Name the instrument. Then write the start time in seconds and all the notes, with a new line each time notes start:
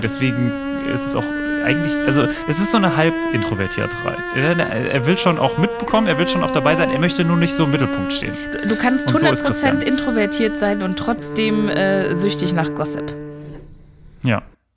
cello
0.00 C#4
1.18 D4
2.35 E4
3.52 F4
4.71 A#3
5.89 C4
7.04 C#4
8.24 D4
11.17 D3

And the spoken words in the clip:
Deswegen ist es auch eigentlich, also es ist so eine halb Introvertiertheit. Er will schon auch mitbekommen, er will schon auch dabei sein, er möchte nur nicht so im Mittelpunkt stehen. Du, du kannst 100% so introvertiert sein und trotzdem äh, süchtig nach Gossip. Ja.